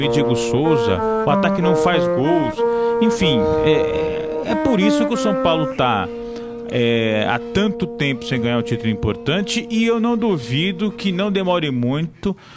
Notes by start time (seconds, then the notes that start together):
0.00 A#2
0.63 A#3
0.95 A3
1.27 G3
1.60 D#3
1.90 F3
2.22 D#4
2.56 A#3
3.18 D#3
4.47 D#4
4.79 D4
5.12 C4
5.74 A#3